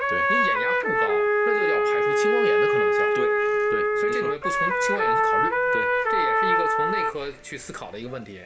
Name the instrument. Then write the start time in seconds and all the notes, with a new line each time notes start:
trumpet
0.00 C#5
0.55 B4
0.84 A4
1.08 G#4
4.42 C#5
4.69 B4
4.98 A4
5.51 B4
6.05 A4